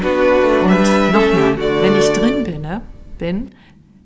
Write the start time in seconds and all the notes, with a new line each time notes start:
0.00 B3 D4 F#4 B4
0.42 A3
0.67 G3 B4 E5
1.11 A3 C#4 A4
1.35 G4
1.56 D3 A3 F#4 D5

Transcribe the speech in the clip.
Und nochmal, wenn ich drin bin, ne, bin,